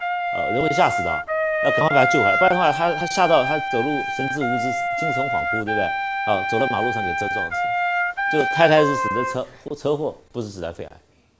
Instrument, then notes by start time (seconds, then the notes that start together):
trumpet
0.00 F5
1.27 D#5
1.89 F5
2.51 G5
4.40 F5
5.66 G5
7.50 F5
8.16 G5
8.76 C5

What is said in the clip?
呃，人会吓死的，要赶快把她救回来，不然的话，她她吓到，她走路神志无知，精神恍惚，对不对？好，走到马路上给车撞死，就太太是死的车祸车祸，不是死在肺癌，